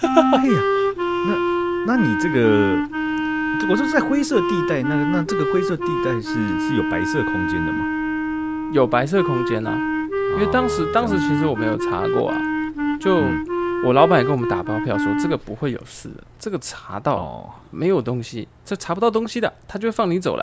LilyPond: \new Staff \with { instrumentName = "clarinet" } { \time 4/4 \tempo 4 = 125 c'4 g'4 f'2 | dis'4 d'4 dis'2~ | dis'4 f'4 d'4 g'4 | f'4 dis'2.~ |
dis'2. f'4 | dis'4 g'4 gis'4 d'4 | dis'8 f'8 g'8 dis'4 d'8 dis'4 | f'4 g'4 f'8 dis'8 d'4 | }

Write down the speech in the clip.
哎呀，那那你这个，我说在灰色地带，那那这个灰色地带是是有白色空间的吗？有白色空间啊，因为当时当时其实我没有查过啊，就。我老板也跟我们打包票说，这个不会有事的，这个查到没有东西，这查不到东西的，他就会放你走了。